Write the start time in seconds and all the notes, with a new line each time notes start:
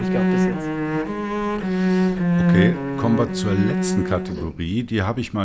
0.00 F#3
0.53 D#3
1.06 G#3
1.62 F#3
2.18 F3
2.73 C#3
3.27 F#3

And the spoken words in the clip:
nicht gehabt bis jetzt. Okay, kommen wir zur letzten Kategorie. Die habe ich mal